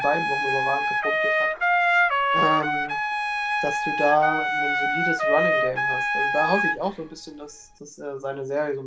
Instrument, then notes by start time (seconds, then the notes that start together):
trumpet
0.00 G#5
1.03 D#5
1.60 F5
2.09 C#5
2.62 F#5
2.88 G#5
4.21 F#5
5.19 D#5
5.75 G#5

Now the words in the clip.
beiden Wochen überragend gepunktet hat, ähm, dass du da ein solides Running Game hast. Also da hoffe ich auch so ein bisschen, dass, dass er seine Serie so ein